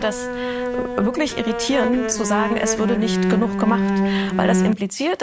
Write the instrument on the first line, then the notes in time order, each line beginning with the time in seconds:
cello
0.00 B3
1.30 A#3
1.71 B3
1.95 A3
2.14 G#3
2.57 A3
2.79 G3
2.99 F#3
3.43 G3
4.30 F#3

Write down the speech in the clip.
das wirklich irritierend zu sagen, es würde nicht genug gemacht, weil das impliziert,